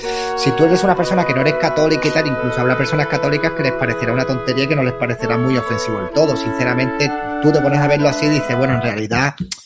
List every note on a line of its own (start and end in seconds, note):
0.00 0.92 A#3
0.00 2.34 F#4
0.00 0.95 C#5
0.00 0.95 F#5
0.92 1.86 B3
0.92 5.17 B4
0.92 1.40 D#5
1.40 1.87 E5
1.89 2.81 B2
1.89 2.82 D#5
2.35 3.29 A4
2.81 5.16 E3
2.81 7.03 E5
3.29 3.53 G#4
3.55 3.77 F#4
3.77 5.17 G#4
5.17 5.63 A3
5.17 6.10 A4
5.17 6.12 C#5
5.63 6.10 B3
6.10 7.06 C#4
6.10 7.03 E4
6.10 7.97 A4
7.03 8.43 D4
7.03 7.96 D4
7.03 7.96 F#5
7.96 8.89 G#3
7.96 8.90 B4
7.96 8.90 E5
8.43 8.90 B3